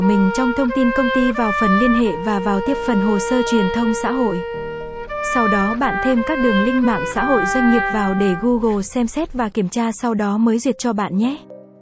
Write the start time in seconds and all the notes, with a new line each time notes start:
0.00 A#4
0.68 C5
1.33 D5
2.04 A#4
5.08 D5
5.80 G4
6.16 C5
6.82 B4
7.14 G4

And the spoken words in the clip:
mình trong thông tin công ty vào phần liên hệ và vào tiếp phần hồ sơ truyền thông xã hội. Sau đó bạn thêm các đường link mạng xã hội doanh nghiệp vào để Google xem xét và kiểm tra sau đó mới duyệt cho bạn nhé.